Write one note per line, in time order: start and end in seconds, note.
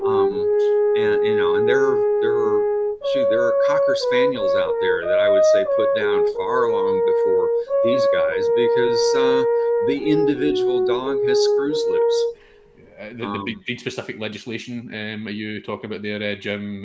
0.00 0.31 G4
0.31 2.97 G#4
3.01 4.00 C#5
4.00 4.34 B4
4.34 4.66 C#5
4.66 4.99 A#4
5.02 5.65 D#5
5.65 5.98 C#5
5.98 6.32 G#4
6.34 7.67 A#4
7.67 8.31 C#5
8.31 9.98 A#4
10.00 10.33 G#4
10.34 11.01 F#4
11.03 11.69 G#4
11.69 12.35 A#4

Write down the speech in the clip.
Um, and you know, and there there are shoot there are cocker spaniels out there that I would say put down far long before these guys because uh, the individual dog has screws loose. Yeah, the, um, the breed specific legislation um, are you talking about there, uh, Jim?